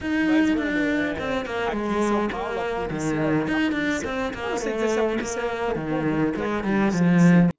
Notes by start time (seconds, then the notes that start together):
0.00 D#4
0.57 D4
1.18 C4
1.45 A#3
1.72 G#3
2.32 A#3
2.90 D#3
3.47 D#4
3.72 D4
4.04 C4
4.34 A#3
4.60 A3
5.21 A#3
5.75 D#3
6.35 G#3
6.63 G3
6.92 F3